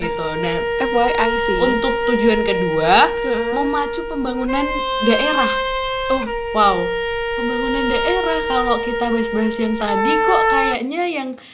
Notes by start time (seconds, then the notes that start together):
0.01 A#4
4.47 C5
6.26 A#4
9.86 A4